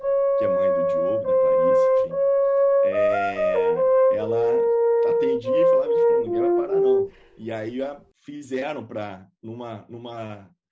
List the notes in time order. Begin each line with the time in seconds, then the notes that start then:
0.00 C#5
1.24 C5
2.09 C#5
2.92 D#5
3.12 F5
3.35 D#5
3.55 A#4
3.76 C5
4.18 A#4
5.44 C5
5.85 A#4
6.25 F4
6.67 G4